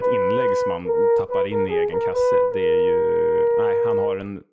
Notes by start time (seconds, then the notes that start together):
0.00 B4
0.85 A#4
1.28 B4
1.51 A#4
1.69 G#4
1.92 A#4
2.13 B4
2.51 A#4